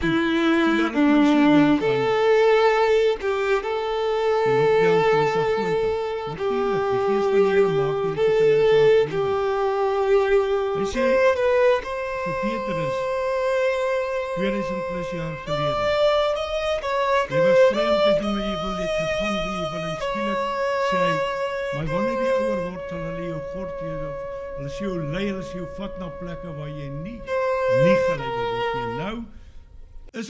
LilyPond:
\new Staff \with { instrumentName = "violin" } { \time 4/4 \tempo 4 = 66 e'4 d'4 a'4. g'8 | a'2. g'4~ | g'4 a'4 g'2 | c''8 b'8 c''2.~ |
c''4 d''4 dis''8 cis''8 c''8 d''8 | dis''2 cis''2 | c''4 cis''2.~ | cis''2 c''4 ais'4 | }